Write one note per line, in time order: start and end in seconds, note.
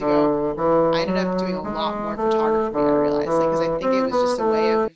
0.00 0.54 D3
0.57 1.06 E3
1.06 1.60 F#3
1.63 2.16 G#3
2.16 2.70 A3
2.72 3.24 D3
3.24 3.79 E3
3.81 4.09 C4
4.09 4.37 B3
4.37 4.88 A3